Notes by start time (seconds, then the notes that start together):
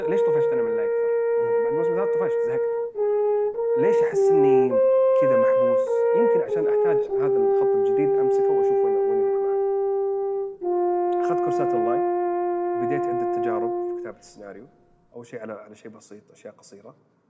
0.00 A#4
2.94 G#4
3.54 A#4
4.11 G4
4.70 C5
5.87 A#4
6.48 G#4
7.09 G4
10.60 F4